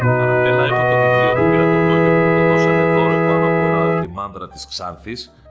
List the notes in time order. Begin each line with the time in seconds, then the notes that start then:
0.00 B2 D#4 F#4 B4
0.68 F#4 B4 D#5
1.35 E3 G#4 E5